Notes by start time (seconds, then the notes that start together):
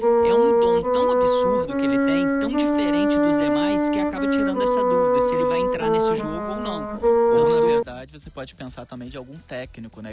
0.00 A#3
0.82 B3
1.67 C#4
2.51 D4
4.13 C#4
4.52 B3
5.79 A3
6.16 G#3
7.00 A#3